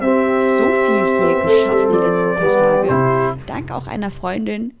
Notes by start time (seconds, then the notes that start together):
0.00 C4 G4 E5
1.20 B3
1.44 A3 A4
1.70 G3
1.88 F3 D5
2.39 G3 B3 G4
2.87 C3 E4 C5